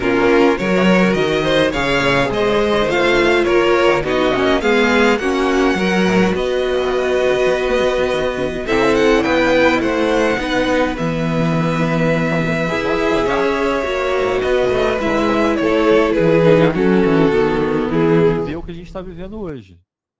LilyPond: <<
  \new Staff \with { instrumentName = "violin" } { \time 4/4 \tempo 4 = 104 ais'4 cis''4 dis''4 f''4 | dis''4 f''4 cis''4 dis''4 | f''4 fis''2 dis''4~ | dis''2. e''8 fis''8 |
g''4 fis''2 e''4~ | e''1~ | e''4 dis''4 e''4 cis''4 | b'4 a'2 gis'4 | }
  \new Staff \with { instrumentName = "violin" } { \time 4/4 f'4 ais'4. c''8 cis''4 | c''2 ais'4 fis'4 | gis'4 fis'4 ais'4 b'4~ | b'2. a'4 |
b'4 c''4 b'2~ | b'2. cis''4~ | cis''4 b'2 a'4 | gis'4 fis'2 e'4 | }
  \new Staff \with { instrumentName = "viola" } { \time 4/4 cis'4 fis'2 gis'4~ | gis'4 f'2 dis'8 cis'8 | b4 cis'4 fis'2~ | fis'2. e'4~ |
e'2 dis'4 b4~ | b2 gis'2 | fis'2 e'2~ | e'8 dis'8 cis'4 b2 | }
  \new Staff \with { instrumentName = "cello" } { \time 4/4 ais4 fis4 dis4 cis4 | gis4 a4 ais4 b8 ais8 | gis4 ais4 fis4 b4~ | b2. c'4 |
b4 a4 b4 e4~ | e2 e'4 cis'4 | ais4 b8 a8 gis4 a4 | e4 fis8 e8 dis4 e4 | }
>>